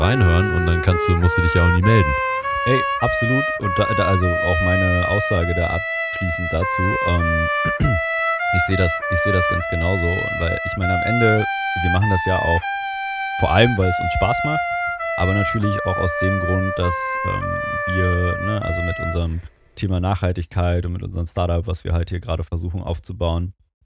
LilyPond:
\new Staff \with { instrumentName = "trumpet" } { \time 4/4 \tempo 4 = 100 fis'4. gis'8 ais'4 c''4 | cis''4 dis''4 cis''4 dis''4~ | dis''4 e''2 c''4 | d''4 e''4 f''8 e''8 d''4 |
e''2 f''4 g''4 | a''4 g''2 f''4~ | f''4 e''4 d''2 | c''4 d''2 e''4 | }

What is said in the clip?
reinhören und dann kannst du, musst du dich ja auch nie melden. Ey, absolut. Und da, da also auch meine Aussage da abschließend dazu. Ähm, ich sehe das, sehe das ganz genauso, weil ich meine, am Ende, wir machen das ja auch vor allem, weil es uns Spaß macht aber natürlich auch aus dem Grund, dass ähm, wir, ne, also mit unserem Thema Nachhaltigkeit und mit unserem Startup, was wir halt hier gerade versuchen aufzubauen,